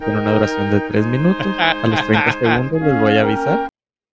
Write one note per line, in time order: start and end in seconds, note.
0.00 0.90 D#3
0.00 2.76 D#4
0.00 0.93 A#4
0.00 0.90 G5
0.90 2.79 G#3
0.90 2.73 C5
0.90 2.74 G#5
2.73 3.69 C#4
2.73 3.19 G#4
2.79 3.20 C#4
2.79 3.23 F5
3.20 3.66 A#3
3.20 3.68 A#4
3.20 3.69 G5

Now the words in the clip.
tener una duración de tres minutos, a los 30 segundos les voy a avisar.